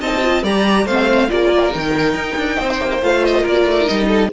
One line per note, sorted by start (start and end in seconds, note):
0.00 0.43 C4
0.00 0.22 D#4
0.00 0.43 D#5
0.00 0.44 A5
0.22 0.44 F4
0.43 0.85 G3
0.43 0.87 G4
0.43 0.85 D5
0.43 0.86 A#5
0.85 1.28 A3
0.85 1.28 C4
0.85 1.29 C5
0.85 1.30 F5
1.28 1.75 A#3
1.28 1.70 F4
1.28 2.58 A#4
1.28 1.73 D5
1.70 2.14 D#3
1.70 3.00 D#4
1.70 3.03 G5
2.14 2.35 D#4
2.36 2.58 D4
2.58 2.81 C4
2.58 3.41 C5
2.82 3.01 A#3
3.01 3.45 A3
3.01 3.87 F4
3.01 3.24 F5
3.24 3.46 D#5
3.41 3.64 A#3
3.41 4.05 A#4
3.48 3.86 D5
3.64 3.86 A3
3.86 4.29 G3
3.86 4.29 D#4
3.86 4.29 D#5
4.07 4.29 A4